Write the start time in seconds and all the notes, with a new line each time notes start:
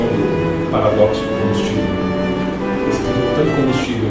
0.00 E3 E4 G#4 B4
0.86 A3 A4 C#5
1.30 G3
1.70 F#3 D4 D5
2.58 G3 G4 B4
2.80 A3
3.01 B3 D5
3.45 C4 E5
3.67 D4 F5